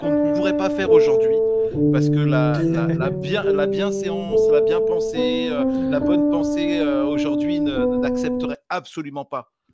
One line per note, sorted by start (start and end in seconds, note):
0.01 0.85 D4
0.85 1.70 A3
1.73 2.56 D3
2.56 2.99 E3
2.99 3.42 F#3
3.42 4.27 G3
4.30 5.14 A3
5.14 5.57 B3
5.57 6.00 C4
6.00 7.71 D4
7.75 8.55 B3